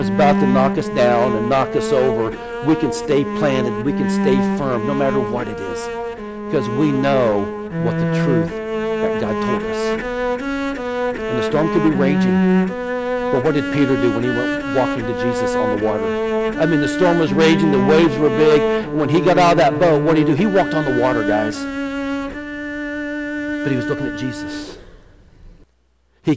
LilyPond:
\new Staff \with { instrumentName = "cello" } { \time 4/4 \tempo 4 = 78 g4 gis4 a4 ais4 | gis4 g4 gis4 ais4 | gis2 e4 a4 | gis8 a8 b8 cis'8 b8 a8 gis8 fis8~ |
fis8 b4 cis'4 d'8 cis'8 b8~ | b8 a4 d'4 g4 a8~ | a8 d2 d'4. | cis'4 d'2. | }